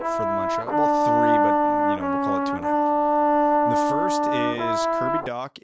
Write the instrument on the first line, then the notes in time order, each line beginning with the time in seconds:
trombone
0.00 E4
0.70 D4
1.98 C#4
2.61 D4
4.58 E4